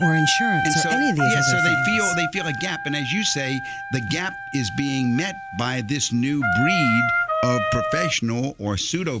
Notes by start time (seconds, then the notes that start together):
0.00 G5
1.18 F5
2.33 G5
6.41 F5
7.27 D#5